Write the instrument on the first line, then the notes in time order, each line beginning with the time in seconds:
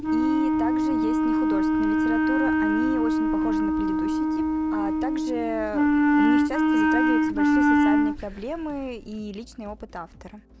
clarinet
0.00 D#4
5.73 D4
6.50 D#4
7.33 D4